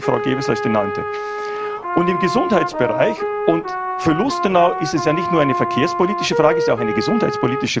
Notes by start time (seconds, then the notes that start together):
0.01 G#4
1.83 F4
2.72 D#4
3.17 G#4
3.63 F#4
4.28 F4
4.51 F#4
4.96 F4
6.30 A#4
6.76 G#4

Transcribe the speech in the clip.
Frau Gewessler ist die neunte. Und im Gesundheitsbereich und für Lustenau ist es ja nicht nur eine verkehrspolitische Frage, es ist auch eine gesundheitspolitische